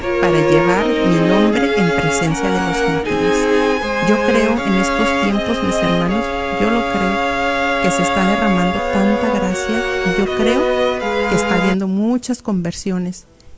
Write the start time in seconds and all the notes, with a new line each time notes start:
0.00 A#3 F4 A#4 C#5
0.77 C4 D#4 D#5
1.11 G#4
1.52 C#4 F5
2.28 A#3 A#4 F#5
3.03 C4 D#4 G#4 G#5
3.80 G#3 G#4 C5
4.54 C#4 C#5 F5
5.30 C4 D#5
6.08 C#4 C#5 F5
8.74 B3
9.48 A#3 F#4 F#5
10.26 B3 B4 D#5
11.00 G#3 G#4 F5